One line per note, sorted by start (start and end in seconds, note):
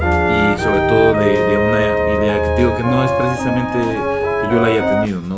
0.00 0.57 F3
0.00 0.58 D4
0.00 0.57 G#4
0.00 0.56 F5
0.57 1.13 D#3
0.57 2.82 D#4
0.57 1.13 G4
0.57 1.13 G5
1.13 2.82 G#3
1.13 2.83 C5
1.13 2.25 D#5
2.26 4.49 G#5
2.82 3.38 C#4
2.82 3.37 F4
2.82 3.36 C#5
3.36 3.94 C4
3.36 3.93 D#4
3.36 3.92 D#5
3.93 4.21 C#4
3.93 4.49 C#4
3.93 4.48 G#4
4.23 4.78 E4
4.48 4.77 A#3
4.48 4.76 C#5
4.48 5.05 F#5
4.78 5.05 C4
4.78 5.05 D#4
4.78 5.05 D#5